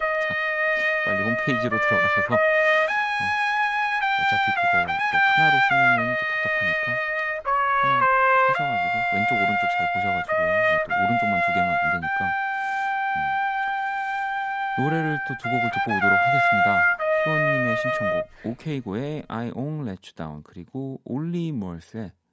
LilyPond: \new Staff \with { instrumentName = "trumpet" } { \time 4/4 \tempo 4 = 105 dis''2. d''4 | dis''4 gis''2 g''4 | f''8 g''16 gis''16 g''4 f''8 dis''4.~ | dis''4 cis''4 c''4 f''4~ |
f''2 dis''4 f''4~ | f''4 g''2.~ | g''2. f''8 g''16 gis''16 | f''4.~ f''16 dis''2~ dis''16 | }